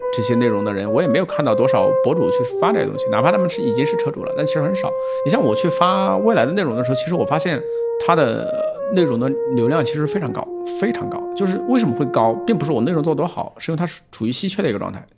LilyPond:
\new Staff \with { instrumentName = "horn" } { \time 4/4 \tempo 4 = 144 b'2 cis''4 d''8 c''8~ | c''4 b'4 g'4 c''4~ | c''8 ais'4. c''2~ | c''1 |
dis''4 cis''4 ais'2 | dis''4 cis''8 b'8 ais'2 | gis'8 fis'8 f'2.~ | f'1 | }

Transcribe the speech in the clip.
这些内容的人，我也没有看到多少博主去发这些东西，哪怕他们是已经是车主了，但其实很少。你像我去发未来的内容的时候，其实我发现它的内容的流量其实非常高，非常高。就是为什么会高，并不是我内容做多好，是因为它是处于稀缺的一个状态。